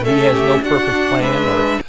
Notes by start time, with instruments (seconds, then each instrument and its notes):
0.00 cello A3, viola C#4, violin A4 E5
0.32 violin G4
0.61 cello D4, viola D4, violin F#4 F#5
1.19 cello G#3, violin B4 E5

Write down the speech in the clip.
He has no purpose, plan, or